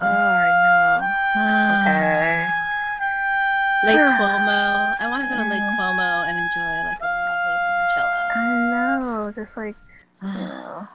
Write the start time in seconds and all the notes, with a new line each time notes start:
0.00 F5
0.99 G5
2.00 G#5
2.99 G5
4.98 G#5
7.00 F5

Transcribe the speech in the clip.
Oh. I know. Ah. okay. Lake Como. I want to go to Lake Mhm. Como and enjoy like a lovely limoncello. I know. Just like you know.